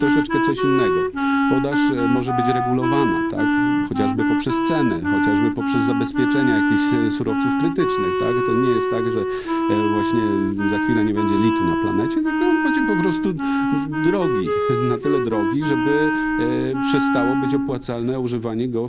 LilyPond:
\new Staff \with { instrumentName = "clarinet" } { \time 4/4 \tempo 4 = 108 d'8 e'8 fis'4 cis'4 d'8 cis'8 | b4 e'4 d'4 c'8 d'8 | e'4 d'4 cis'4 d'4~ | d'4 cis'4 fis'2~ |
fis'4 e'2 dis'4 | e'2 dis'2 | cis'4 dis'8 fis'8 gis'4 fis'8 e'8 | dis'2 cis'2 | }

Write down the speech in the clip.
troszeczkę coś innego. Podaż może być regulowana, tak? chociażby poprzez cenę, chociażby poprzez zabezpieczenia jakichś surowców krytycznych. Tak? To nie jest tak, że E, właśnie za chwilę nie będzie litu na planecie, tylko on będzie po prostu drogi, na tyle drogi, żeby e, przestało być opłacalne używanie go